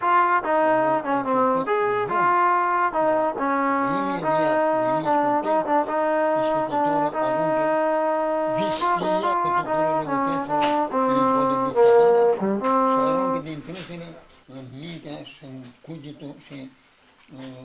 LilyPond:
\new Staff \with { instrumentName = "trombone" } { \time 4/4 \tempo 4 = 143 f'4 dis'4. cis'8 c'4 | gis'4 f'2 dis'4 | cis'2 dis'2 | d'4 dis'8 d'8 dis'2 |
d'4 dis'2.~ | dis'4 f'8 dis'8 f'4 dis'4 | cis'4 d'4 c'2 | ais4. g8 c'2 | }